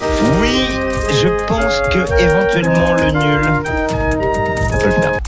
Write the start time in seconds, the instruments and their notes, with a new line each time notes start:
0.00 tuba D#4, trombone G4, horn A#4, trumpet D#5
0.52 tuba C4, horn C5
1.01 tuba G#3, trombone G#4
1.56 tuba C#4, horn C#5, trumpet F5
2.06 tuba A#3, trombone A#4, trumpet G5
2.60 tuba C4, trombone D#4, horn C5, trumpet G#5
3.11 tuba D4, trombone F4, horn A#4, trumpet F5
3.63 trombone D#4, tuba D#4, trumpet G5
3.91 trumpet G#5
4.18 tuba G3, trumpet A#5
4.70 tuba G#3, horn C5, trumpet G#5